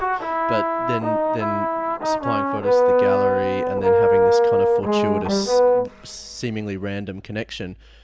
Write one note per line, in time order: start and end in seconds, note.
0.00 0.20 F#4
0.21 1.02 E4
1.02 1.39 D#4
1.39 2.00 E4
2.01 2.21 D#4
2.21 2.61 C#4
2.62 3.81 B3
3.81 4.82 A#3
4.85 5.25 G#3
5.27 5.45 G3
5.45 5.85 B3